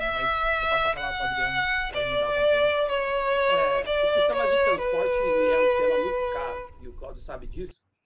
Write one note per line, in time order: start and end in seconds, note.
0.00 0.95 E5
0.97 1.92 F#5
1.94 2.88 D5
2.88 3.84 C#5
3.86 4.33 D5
4.33 4.78 C#5
4.78 6.68 B4